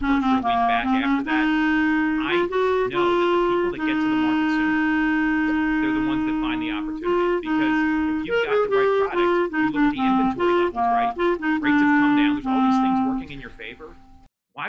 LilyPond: \new Staff \with { instrumentName = "clarinet" } { \time 4/4 \tempo 4 = 145 cis'8 c'8 ais4 c'8 cis'8 dis'4~ | dis'4. f'8 fis'4 f'4~ | f'4 dis'2.~ | dis'1~ |
dis'4 f'4 dis'2 | ais'8 gis'8 g'4 f'4 dis'8 d'8 | c'4 f'4 ais4 f'8 dis'8 | d'2 c'2 | }